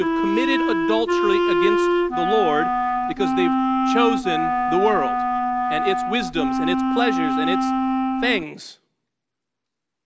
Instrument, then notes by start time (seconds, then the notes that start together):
clarinet
0.00 E4
1.05 F4
2.09 B3
3.16 C4
4.22 B3
6.34 C4